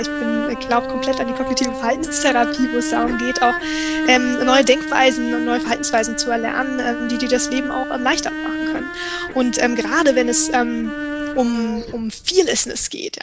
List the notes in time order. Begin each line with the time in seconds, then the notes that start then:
0.00 D4
0.51 C4
2.05 D4
2.55 D#4
3.11 F4
3.60 D#4
4.12 D4
4.62 D#4
5.67 D4
8.25 D#4
8.78 F4
9.32 D#4
10.85 D4
11.36 A#3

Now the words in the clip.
Ich bin, glaube komplett an die kognitive Verhaltenstherapie, wo es darum geht, auch ähm, neue Denkweisen und neue Verhaltensweisen zu erlernen, ähm, die dir das Leben auch ähm, leichter machen können. Und ähm, gerade wenn es ähm, um, um Fearlessness geht.